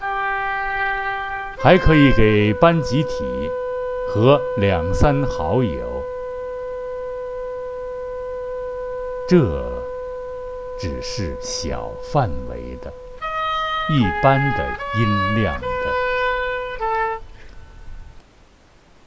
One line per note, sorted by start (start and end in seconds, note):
0.00 1.57 G4
1.57 2.37 C5
2.37 13.17 B4
13.21 14.01 D#5
14.01 14.78 G#4
14.78 15.58 C#5
15.61 16.79 B4
16.79 17.19 A4